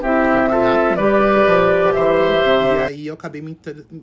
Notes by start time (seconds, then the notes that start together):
0.00 C4 E4 G4 E5
0.50 F4 A4
0.95 G3 G4 B4 D5
1.47 F3
1.93 E3 C5 E5
2.43 C3